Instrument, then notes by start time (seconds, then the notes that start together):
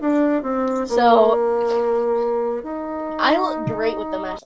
bassoon
0.00 D4
0.42 C4
0.89 A#3
2.63 D#4